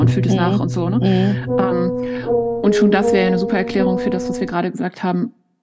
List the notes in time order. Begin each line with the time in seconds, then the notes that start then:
0.00 B2
1.47 B3
2.26 A#3
2.63 G#3
3.01 A#3
3.77 B3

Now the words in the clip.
und fühlt es mhm. nach und so, ne? Mhm. Ähm, und schon das wäre ja eine super Erklärung für das, was wir gerade gesagt haben.